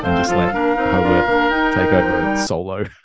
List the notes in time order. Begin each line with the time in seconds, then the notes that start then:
0.00 A3 C4 C5 F5
0.27 F3 F4 A4
0.52 A#3 D4 A#4
0.75 C4 D#4
1.01 D4 F4
1.25 A#3 D4
1.49 D#4 G5
1.74 D#3
2.01 F3
2.22 G3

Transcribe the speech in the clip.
and just let Howarth take over solo